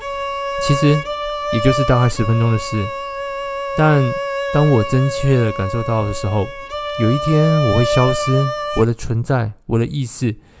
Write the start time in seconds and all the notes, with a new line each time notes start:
0.00 C#5
1.05 D5
2.16 C#5
6.69 D5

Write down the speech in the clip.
其实也就是大概十分钟的事，但当我真切的感受到的时候，有一天我会消失，我的存在，我的意识，